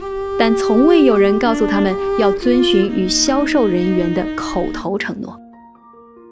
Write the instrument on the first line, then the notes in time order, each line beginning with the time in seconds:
viola
0.00 G4
1.44 D4
1.89 G4
2.41 F4
2.89 D#4